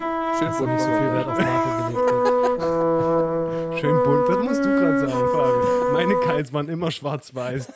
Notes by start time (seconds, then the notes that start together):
0.00 E4
0.64 D#4
1.27 E4
1.93 B3
2.57 E3
3.82 B3
4.44 C#4
5.11 B3